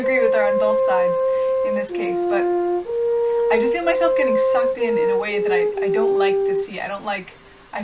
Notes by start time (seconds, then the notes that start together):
0.00 C5
1.89 F4
2.85 A#4
3.82 C5
4.77 A#4
5.27 G#4
5.73 G4